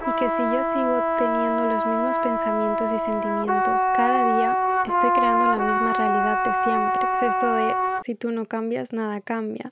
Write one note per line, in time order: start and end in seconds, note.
0.00 3.47 E4
3.47 4.87 F#4
4.87 5.57 F4
5.58 8.02 F#4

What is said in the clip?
y que si yo sigo teniendo los mismos pensamientos y sentimientos cada día, estoy creando la misma realidad de siempre. Es esto de si tú no cambias, nada cambia.